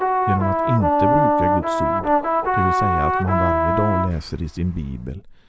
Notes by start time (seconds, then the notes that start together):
0.00 F#4
0.39 E4
0.80 D4
1.62 E4
2.03 D4
2.23 E4
2.45 F#4
3.28 E4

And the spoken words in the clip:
genom att inte bruka Guds ord, det vill säga att man varje dag läser i sin bibel